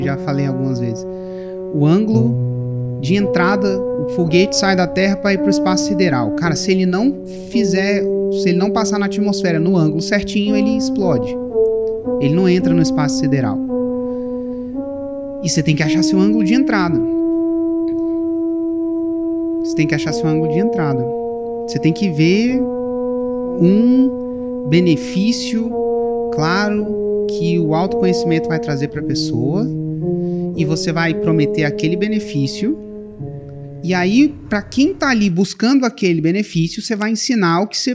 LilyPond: \new Staff \with { instrumentName = "tuba" } { \time 4/4 \tempo 4 = 56 fis2 b,4 b4 | cis'4 d'4 fis4 g4~ | g4.~ g16 c'8 b8 a8 b8 c'16~ | c'8. b4 cis'4 dis'4 e'16~ |
e'2~ e'8. ais4~ ais16~ | ais4 b2. | ais4 gis4 ais4 dis4 | f8 fis8 gis2 cis4 | }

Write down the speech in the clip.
Já falei algumas vezes o ângulo de entrada, o foguete sai da Terra para ir para o espaço sideral. Cara, se ele não fizer, se ele não passar na atmosfera no ângulo certinho, ele explode. Ele não entra no espaço sideral. E você tem que achar seu ângulo de entrada. Você tem que achar seu ângulo de entrada. Você tem que ver um benefício claro que o autoconhecimento vai trazer para a pessoa e você vai prometer aquele benefício. E aí, para quem está ali buscando aquele benefício, você vai ensinar o que você